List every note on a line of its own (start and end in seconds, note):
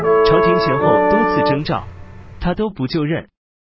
0.00 0.79 A3
0.00 0.79 E4
0.00 1.63 A4
0.00 0.81 C#5
0.79 1.59 F#3
0.79 1.58 D4
0.79 1.60 D5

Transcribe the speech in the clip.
朝廷前后多次征召，他都不就任。